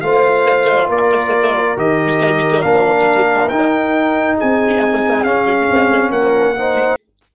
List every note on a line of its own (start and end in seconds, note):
0.00 0.88 A3
0.00 1.76 F4
0.00 0.88 C5
0.00 0.87 F5
0.88 1.75 A#3
0.88 4.36 A#4
0.88 1.77 D5
1.76 2.64 D#3
1.76 2.63 G4
1.76 2.61 D#5
2.61 3.50 A#3
2.61 3.50 D4
2.61 3.48 F5
3.49 4.37 D#4
3.49 5.24 D#4
3.49 4.36 G5
4.37 5.24 C4
4.37 6.11 G#4
4.37 5.23 G#5
5.23 5.68 C#4
5.23 6.55 C#4
5.23 6.10 F5
5.70 6.09 C4
6.09 6.96 A#3
6.09 6.55 A#4
6.09 6.96 F#5
6.55 6.96 D#4
6.55 6.96 C5